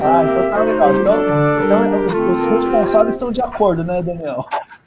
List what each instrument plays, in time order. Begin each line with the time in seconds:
0.00 clarinet C4 G4, double bass C4, flute E5
0.25 double bass A#3
0.53 double bass A3, clarinet D#4 F#4, flute C5
0.81 double bass G3, clarinet G4
1.06 double bass F#3, clarinet D4 A4, flute D5
1.29 double bass D3
1.59 double bass G3, flute A#4
1.88 clarinet G4
2.11 double bass A3, clarinet C4 F4, flute A4
2.38 double bass A#3
2.67 double bass C4, flute G4